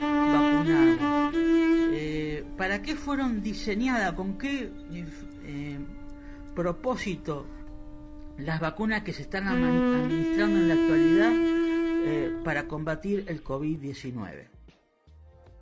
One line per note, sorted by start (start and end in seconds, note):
0.00 0.65 D4
0.65 0.98 E4
0.99 1.32 D4
1.33 1.97 E4
1.97 9.47 D4
9.48 10.08 B3
10.08 12.69 E4